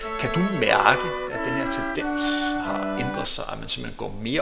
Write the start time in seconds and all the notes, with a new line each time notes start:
0.00 A3 A4 C#5 E5
0.64 B3 F#4 B4 D5
1.30 C#4 E4 A4 E5
1.64 G4
1.95 D4 F#4 F#5
2.64 G3 B4 E5
2.95 F#5
3.12 G5